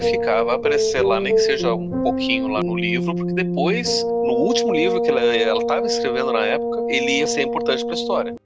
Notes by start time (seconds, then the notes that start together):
0.00 A#3
0.62 A3
0.97 G3
1.27 A3
1.58 F3
1.91 C4
2.55 F3
3.84 A#3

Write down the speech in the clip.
ficar, vai aparecer lá, nem que seja um pouquinho lá no livro, porque depois, no último livro que ela, ela tava escrevendo na época, ele ia ser importante pra história.